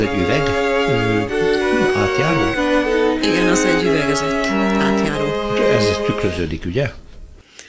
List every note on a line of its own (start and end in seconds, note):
0.00 1.28 C#4
0.00 1.29 G#4
0.00 1.29 C#5
0.00 1.28 F5
1.28 1.90 D4
1.28 2.25 F#4
1.28 1.60 A4
1.28 3.19 F#5
1.60 1.91 B4
1.90 2.53 A#3
1.90 2.55 C#5
2.27 2.56 E4
2.55 3.18 B3
2.55 2.87 D4
2.55 2.84 B4
2.84 3.83 D#4
2.84 3.16 A4
3.19 3.83 C4
3.19 4.49 G#4
3.19 3.52 G#5
3.52 3.83 F#5
3.83 5.11 C#4
3.83 4.48 C#4
3.83 5.11 E5
4.48 5.10 G3
4.48 5.11 A#4
5.10 6.37 G#3
5.10 6.39 G#4
5.10 6.39 C5
5.10 6.41 D#5